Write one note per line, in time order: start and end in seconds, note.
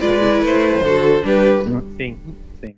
0.00 0.41 G#3
0.00 0.20 F4
0.00 0.83 B4
0.00 0.41 D5
0.20 0.82 E4
0.41 0.81 A3
0.41 1.26 C5
0.81 1.22 D3
0.81 1.22 F#4
0.81 1.24 A4
1.22 1.65 G3
1.22 1.63 D4
1.22 1.67 G4
1.22 1.67 B4